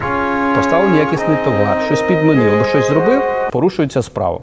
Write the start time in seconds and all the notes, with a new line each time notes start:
0.00 C#4 F4 G#4 C#5
1.16 C4 D#4 D#5
1.79 A#4
2.34 G#3 G#4 C5
2.95 F#4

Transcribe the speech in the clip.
поставив неякісний товар, щось підмінив або щось зробив, порушується справа.